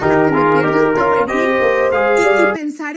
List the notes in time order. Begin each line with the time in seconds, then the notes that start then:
0.00 D#3 D#4 G4 A#4
0.31 F4 G#4
0.62 D#4 G4 A#4
0.96 C#4 F4
1.27 C4 G4 C5 D#5
1.61 A#3
1.91 G#3 G#4 F5
2.22 G3 D5